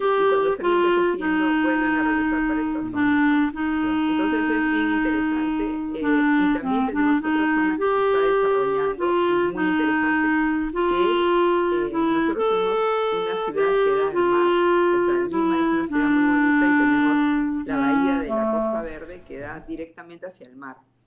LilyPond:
\new Staff \with { instrumentName = "clarinet" } { \time 4/4 \tempo 4 = 102 g'4 f'4 dis'2~ | dis'4 d'4 dis'2~ | dis'2~ dis'16 d'4 c'8 d'16~ | d'16 dis'4 g'2 f'8.~ |
f'16 dis'2 f'4.~ f'16~ | f'16 e'8. a'2 g'4 | f'2 e'4 d'4~ | d'2 cis'4 a4 | }